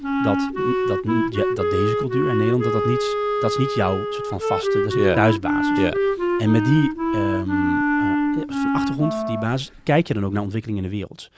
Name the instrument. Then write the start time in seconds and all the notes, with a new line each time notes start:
clarinet
0.00 C#4
0.52 F#4
1.04 E4
1.32 F#4
1.55 G#4
2.06 F#4
2.57 G#4
4.39 A4
4.62 G4
4.88 F#4
5.11 E4
5.42 D4
5.91 G4
6.17 F4
6.42 D#4
6.95 E4
7.44 D4
8.47 C#4
8.97 A3